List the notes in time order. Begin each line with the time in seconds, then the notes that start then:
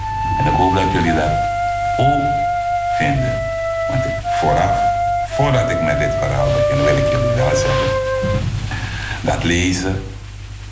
0.00 A5
1.05 F5
3.15 E5
4.22 F5
5.29 E5
6.34 D5
7.37 C5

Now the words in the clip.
En ik hoop dat jullie dat ook vinden. Want vooraf, voordat ik met dit verhaal begin, wil ik jullie wel zeggen dat lezen